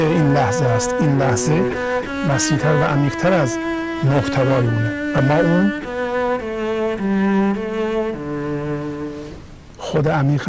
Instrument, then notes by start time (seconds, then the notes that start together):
cello
0.00 B3
1.13 B2
1.73 B3
2.06 C#4
2.31 D#4
2.59 B3
2.92 E4
4.06 C#4
4.65 D4
5.83 B3
6.39 A3
6.98 G3
7.55 A3
8.13 D3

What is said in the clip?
این لحظه است. این لحظه وسیعتر و عمیقتر از محتوای اونه. و ما اون خود عمیق